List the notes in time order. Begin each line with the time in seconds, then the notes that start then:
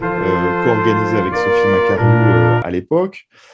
0.00 F3 F4 A4 C5
1.31 A#3 A#4 D5
1.96 A#2 D4 F4 A#4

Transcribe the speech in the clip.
euh, co-organisé avec Sophie Macariou euh, à l'époque,